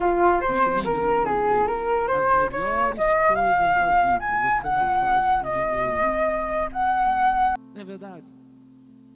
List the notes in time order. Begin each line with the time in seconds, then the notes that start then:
0.00 F4
0.40 C5
0.84 A#4
1.25 G#4
1.67 A#4
2.07 C5
2.52 C#5
2.97 D#5
3.35 F5
4.19 G#5
4.63 F#5
5.43 D#5
6.72 F#5